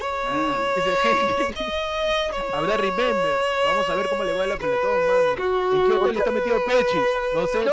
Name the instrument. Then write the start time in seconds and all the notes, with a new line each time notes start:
violin
0.00 C#5
1.55 D#5
2.31 C#5
4.61 B4
5.38 F#4
6.14 B4